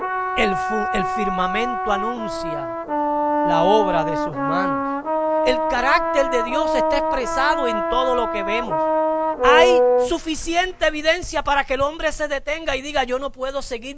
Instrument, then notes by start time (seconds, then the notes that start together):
trombone
0.00 F#4
2.16 E4
2.87 D4
4.32 C#4
5.04 D#4
5.77 E4
6.49 D#4
7.22 E4
8.69 D#4
9.37 B3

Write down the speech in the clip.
El, el firmamento anuncia la obra de sus manos. El carácter de Dios está expresado en todo lo que vemos hay suficiente evidencia para que el hombre se detenga y diga, yo no puedo seguir